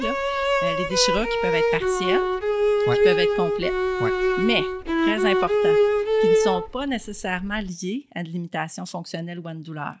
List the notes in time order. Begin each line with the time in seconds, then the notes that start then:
0.00 C#5
0.90 B4
1.23 A#4
1.80 F#4
2.40 G#4
3.60 F#4
4.87 E4
5.17 F#4
5.47 G#4
6.05 A4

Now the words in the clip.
Ouais. là. Les déchirures qui peuvent être partielles, Ouais. qui peuvent être complètes, Ouais. mais, très important, qui ne sont pas nécessairement liées à une limitation fonctionnelle ou à une douleur.